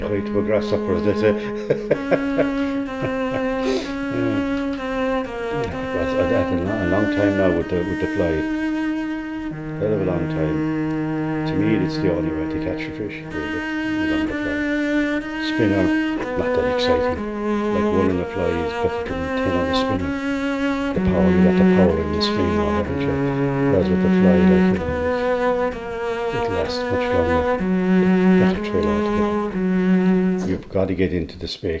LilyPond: \new Staff \with { instrumentName = "cello" } { \time 4/4 \tempo 4 = 63 gis2 cis'4 c'4 | cis'4 c'8 ais8 c'4 d'4 | dis'2 dis2~ | dis2 dis'4 d'4 |
dis'4 b4 gis4 ais4 | c'4 cis'4 fis4 gis4 | cis4 fis4 b4 ais4 | b4 fis4 gis4 fis4 | }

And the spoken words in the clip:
high to a grasshopper, as they say. um, no, it was at a long time now with the with the fly hell of a long time. To me, it's the only way to catch a fish, really, is on the fly. Spinner, not that exciting. Like one on the fly is better than ten on the spinner. The power, you got the power in the spinning rod, haven't you? Whereas with the fly, like, you know, it, it lasts much longer. It better trail altogether. You've got to get into the spey